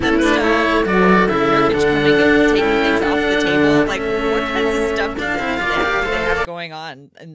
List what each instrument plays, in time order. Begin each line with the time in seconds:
0.00 cello A3 C#4, viola E4, oboe A4
0.17 cello D4, oboe B4
0.41 cello E4, viola A4, oboe C#5
0.85 cello F#3 F#4, oboe D5
1.28 cello C#3 E4, oboe E5
1.72 cello D3 D4, oboe F#5
2.16 cello D4
2.57 cello C#4 E4, oboe G5
3.01 cello D4, oboe F#5
3.47 cello D3
3.86 cello A3 C#4, oboe E5
5.17 cello D4, oboe F5
5.38 cello C4 E4
5.57 cello A#3 F4, viola D5
5.83 cello G4
6.03 cello A3 A4, viola C5
6.27 cello A#3
6.36 viola D5